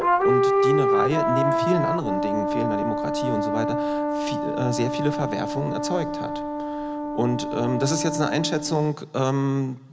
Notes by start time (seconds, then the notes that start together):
0.00 F4
0.20 G4
1.10 E4
2.00 D4